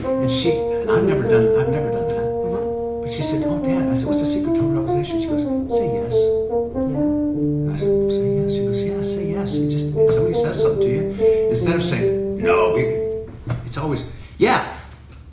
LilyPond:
\new Staff \with { instrumentName = "tuba" } { \time 4/4 \tempo 4 = 145 c'4 ais4 a8 g8 a4 | ais2.~ ais8. dis'16~ | dis'16 d'8 c'4 d'4 e'4 f'16~ | f'16 e'8 d'8 c'8 ais4 a4 ais16~ |
ais16 c'8 d'4 d4 g4~ g16~ | g2. d4 | a4 ais8 a8 g4 a4 | f4 g4 a2 | }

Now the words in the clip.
and she and I've never done I've never done that. Mhm. But she said, "Oh, Dad," I said, "What's the secret to improvisation?" She goes, "Say yes." Yeah. And I said, say yes. She goes, yeah, say yes. You just somebody says something to you, instead of saying no, we, it's always yeah,